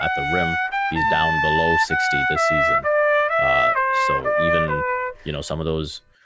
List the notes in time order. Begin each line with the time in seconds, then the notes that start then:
0.00 F#5
0.71 G5
0.95 A5
1.89 F#5
2.35 E5
2.83 D5
3.29 E5
3.75 C5
4.24 D5
4.68 B4